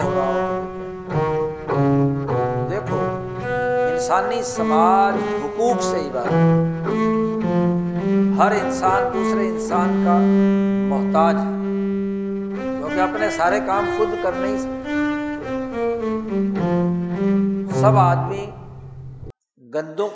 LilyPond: \new Staff \with { instrumentName = "double bass" } { \time 4/4 \tempo 4 = 105 fis2 dis4 cis4 | b,4 fis4 b2 | a4 gis4 fis4 e4 | a4 f4 g4 c'8 b8 |
a4 g2.~ | g2 c'8 d'8 e'8 c'8 | f'4 c'4 d'4 c'8 ais8 | a8 g8 f4 g4 c4 | }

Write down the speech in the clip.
ہو رہا ہو تو پھر کیا ہے؟ دیکھو، انسانی سماج حقوق سے عبارت ہے۔ ہر انسان دوسرے انسان کا محتاج ہے، کیونکہ اپنے سارے کام خود کر نہیں سکتا۔ سب آدمی گندم